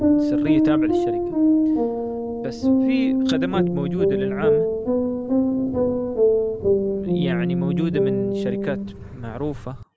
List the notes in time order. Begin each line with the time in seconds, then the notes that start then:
0.00 D4
0.45 D#4
0.89 F4
1.32 D#4
1.75 A#3
2.61 C4
3.54 F3
3.97 G3
4.41 A3
4.85 B3
5.29 C4
5.73 B3
6.15 A3
6.63 G3
7.06 F3
7.93 G3